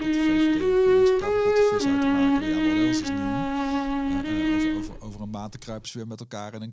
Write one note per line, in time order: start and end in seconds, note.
0.00 0.59 D#4
0.59 1.20 F#4
1.21 1.80 G#4
1.80 2.40 C#4
2.41 3.01 D#4
3.03 4.23 C#4
4.23 4.84 D#4